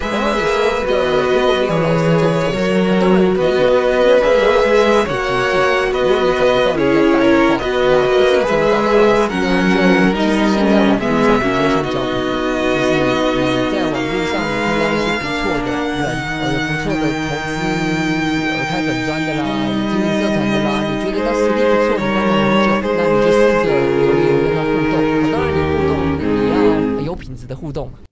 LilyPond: <<
  \new Staff \with { instrumentName = "violin" } { \time 4/4 \tempo 4 = 71 e''4 dis''4 cis''2 | dis''4 e''4 fis''4 dis''4 | cis''4 dis''4 e''4 fis''4 | dis''4 e''4 dis''2~ |
dis''8 f''2 fis''4. | g''2. dis''4~ | dis''4 c''4 cis''4 c''4 | ais'2. gis'4 | }
  \new Staff \with { instrumentName = "violin" } { \time 4/4 b'2. ais'4 | b'2 cis''4 b'4 | gis'8 ais'8 b'2 ais'4~ | ais'4 gis'8 fis'2~ fis'8~ |
fis'4 b'4 ais'2~ | ais'1~ | ais'4 gis'4 ais'4 gis'4~ | gis'2 g'4 dis'4 | }
  \new Staff \with { instrumentName = "viola" } { \time 4/4 gis'4 fis'4 gis'4 fis'4~ | fis'4 gis'4 fis'2 | e'4 fis'4 gis'4 cis'4 | dis'8 cis'8 b8 cis'8 dis'2~ |
dis'2 d'4 dis'4~ | dis'1~ | dis'1 | f'4 dis'4. cis'8 c'4 | }
  \new Staff \with { instrumentName = "cello" } { \time 4/4 gis8 ais8 b4 e4 fis4 | b4 ais8 gis8 ais4 b4 | cis'4 b8 ais8 gis4 fis4 | g4 gis8 ais8 b2~ |
b8 ais8 gis4 ais4 dis4~ | dis2. g4~ | g4 gis4 g4 gis4 | cis4 dis4 dis,4 gis,4 | }
>>